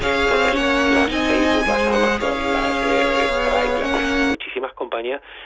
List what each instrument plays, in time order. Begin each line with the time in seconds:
0.00 cello C#4, viola G#4, violin C#5 F5
0.31 cello C4
0.52 cello A#3, viola C#4, violin F#5
1.07 cello C4, viola D#4, violin D#5 G#5
1.65 cello G#3, viola G#4, violin C5
1.91 violin F#5
2.19 cello C#4, violin C#5 F5
3.28 cello B3
3.81 cello A#3, viola C#4, violin F#5